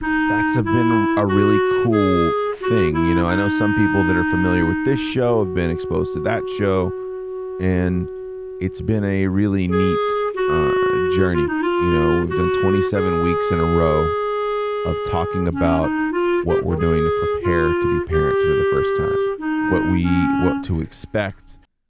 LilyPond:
\new Staff \with { instrumentName = "clarinet" } { \time 4/4 \tempo 4 = 93 dis'4 e'4 fis'4 gis'4 | fis'8 e'8 dis'2. | fis'1~ | fis'2. gis'4 |
fis'4. f'16 dis'16 f'4 fis'4 | gis'1 | cis'8 dis'8 f'8 g'16 dis16 gis'4 f'4 | g'2 dis'4 cis'4 | }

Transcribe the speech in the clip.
that's a, been a really cool thing. You know, I know some people that are familiar with this show have been exposed to that show, and it's been a really neat uh, journey you know, we've done 27 weeks in a row of talking about what we're doing to prepare to be parents for the first time, what we what to expect